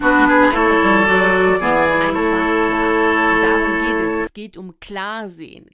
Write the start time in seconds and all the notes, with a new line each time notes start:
0.00 B3 D4 F#4 B4
0.28 G#4
0.52 A3 E4 A4 C#5
0.82 G3
1.05 F#3 F#4 D5
1.59 E3 B3 G#4
1.88 E4
2.13 A3 A4 C#5